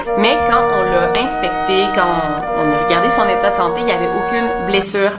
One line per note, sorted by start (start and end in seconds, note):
0.00 1.22 A#3
0.00 4.80 A#4
0.00 1.23 D5
0.00 0.65 F5
0.65 2.44 F#5
1.22 2.42 D#4
1.22 2.41 D#5
2.41 4.83 A#3
2.41 3.61 D5
2.41 3.64 F5
3.66 4.83 C#5
3.66 4.83 F#5